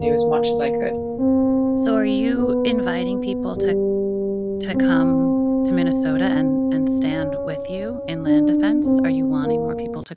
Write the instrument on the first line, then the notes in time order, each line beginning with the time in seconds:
tuba
0.00 A#3
1.18 C4
2.37 B3
3.55 G3
4.73 C4
7.09 C#4
8.25 D4
8.84 C4
9.43 A#3